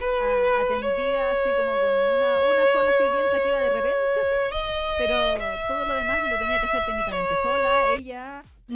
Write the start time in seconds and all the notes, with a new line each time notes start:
0.00 B4
0.81 C#5
4.51 D#5
5.39 E5
7.11 C#5